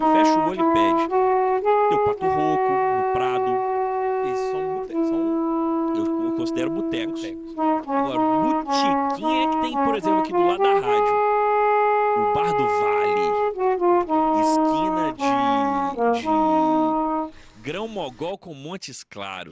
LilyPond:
\new Staff \with { instrumentName = "saxophone" } { \time 4/4 \tempo 4 = 111 dis'4 e'4 fis'4 gis'4 | fis'1~ | fis'4 e'2.~ | e'2 dis'8 cis'8 dis'4 |
cis'4 dis'4 cis'8 dis'8 f'8 g'8 | gis'1~ | gis'4 fis'8 f'8 dis'2 | cis'4. ais8 dis'2 | }